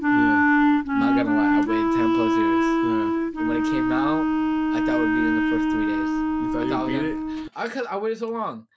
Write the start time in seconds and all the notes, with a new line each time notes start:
0.00 D4
0.83 C#4
1.24 D4
1.66 E4
3.33 D#4